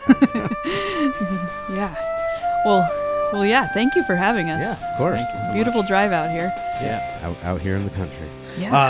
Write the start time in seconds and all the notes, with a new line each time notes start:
0.00 D5
1.91 E5
2.40 F5
2.88 D5
3.33 G5
4.80 F5